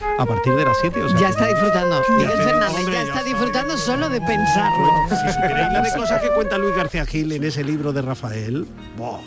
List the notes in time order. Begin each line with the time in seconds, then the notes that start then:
0.00 G#4
0.24 A#4
0.45 C5
0.92 C#5
1.34 D#5
1.80 C5
2.24 D#5
2.71 C#5
4.18 G#5
4.61 A#5
5.09 F#5
5.99 E5
6.20 D5
6.43 C#5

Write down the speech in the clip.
a partir de las 7. O sea, ya está disfrutando. Miguel Fernández hombre, ya ya está disfrutando solo de pensarlo. Si supierais la de cosas que cuenta Luis García Gil en ese libro de Rafael,